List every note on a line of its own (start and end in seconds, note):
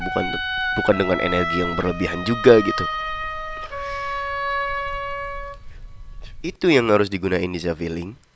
0.00 0.91 F#5
0.91 1.83 E5
1.84 3.68 D#5
3.70 5.55 C#5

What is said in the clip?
Bukan bukan dengan energi yang berlebihan juga gitu. Itu yang harus digunain di self healing